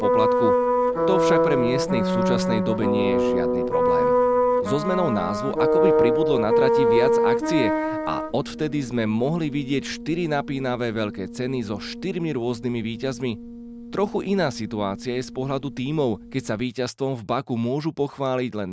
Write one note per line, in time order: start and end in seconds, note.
0.00 0.92 B3
0.94 1.86 E3
1.87 2.78 F#3
2.78 3.69 B2
3.69 4.62 B3
4.64 5.54 G#3
5.54 6.46 D#3
6.47 7.39 A#3
7.39 8.31 D#4
8.31 16.62 A#3